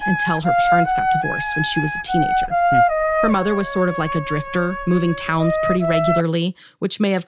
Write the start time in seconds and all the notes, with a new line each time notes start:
0.00 G#5
0.43 F5
0.84 F#5
1.22 G#5
2.06 F#5
2.49 F5
2.88 D#5
3.28 C#5
5.36 D#5
5.79 E5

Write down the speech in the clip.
until her parents got divorced when she was a teenager. Hmm. Her mother was sort of like a drifter, moving towns pretty regularly, which may have